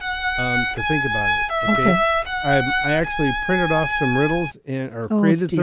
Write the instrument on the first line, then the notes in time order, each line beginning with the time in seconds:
violin
0.00 F#5
0.77 G#5
1.49 E5
2.25 F#5
3.03 G#5